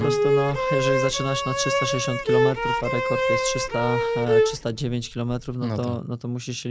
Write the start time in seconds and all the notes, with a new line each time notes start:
0.00 G#4
0.54 C5
1.12 C#5
2.25 A4
2.54 A#4
2.83 C5
3.70 A#4
4.26 A4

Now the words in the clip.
prostu, no, jeżeli zaczynasz na 360 km, a rekord jest 300, e, 309 km, no, No to, to- no to musisz się